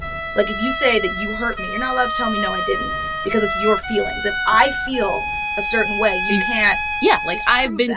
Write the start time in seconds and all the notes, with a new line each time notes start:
0.00 E5
1.56 D#5
3.28 E5
3.83 F#5
4.93 G#5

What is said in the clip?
Like if you say that you hurt me, you're not allowed to tell me no I didn't because it's your feelings. If I feel a certain way. You can't. Yeah, like I've been that.